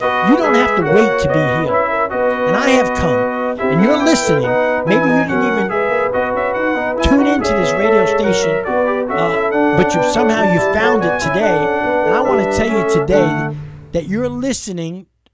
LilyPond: <<
  \new Staff \with { instrumentName = "trumpet" } { \time 4/4 \tempo 4 = 142 dis''4 e''4 fis''4 dis''4 | e''4 dis''2.~ | dis''8 e''8 fis''8 g''4 fis''4 gis''8~ | gis''8 fis''4 e''4 dis''8 e''8 fis''8~ |
fis''8 gis''8 fis''8 e''2 fis''8 | e''8 d''4 e''4 fis''4 g''8 | fis''8 a''4. gis''4 fis''4~ | fis''4 e''2 fis''4 | }
  \new Staff \with { instrumentName = "horn" } { \time 4/4 b'2 cis''4. b'8~ | b'8 ais'8 b'2.~ | b'8 g'8 a'8 b'2~ b'8~ | b'8 ais'4 b'2~ b'8~ |
b'4. cis''2~ cis''8~ | cis''8 b'4 a'2 b'8 | cis''8 d''4 cis''8 d''8 e''8 a'4 | b'2 a'2 | }
  \new Staff \with { instrumentName = "trombone" } { \time 4/4 fis'4 gis'4 fis'2 | e'4 fis'2.~ | fis'8 e'2 dis'4 e'8 | dis'8 cis'4 gis'4 fis'4. |
dis'8 e'8 fis'8 gis'4 a'4 ais'8~ | ais'8 fis'8 g'8 fis'8 e'8 d'4.~ | d'4 e'8 fis'4 e'8 d'4~ | d'2 cis'4 a4 | }
  \new Staff \with { instrumentName = "tuba" } { \time 4/4 b4 gis4 ais4 b4 | cis'4 b2.~ | b8 c'4 b8 a8 b4 e8~ | e8 fis4 gis8 ais8 b8 cis'8 dis'8 |
b8 e'8 dis'8 cis'8 b8 a8 gis8 fis8~ | fis8 b4 cis'4 d'8 cis'8 b8 | a8 fis8 g8 a8 b8 cis'8 d'8 cis'8 | b8 a8 g4 a4 d4 | }
>>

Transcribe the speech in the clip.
you don't have to wait to be healed. And I have come and you're listening. Maybe you didn't even tune into this radio station, uh, but you somehow you found it today. And I want to tell you today that you're listening